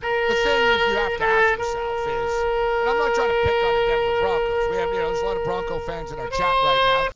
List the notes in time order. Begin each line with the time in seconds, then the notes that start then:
0.02 A#4
1.19 A4
1.58 A#4
6.31 C5